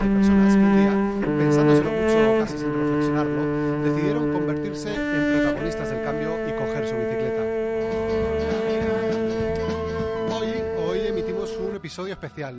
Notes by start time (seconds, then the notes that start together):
0.00 G3
1.25 D3
1.84 A3
2.48 D3
4.94 D4
5.58 A3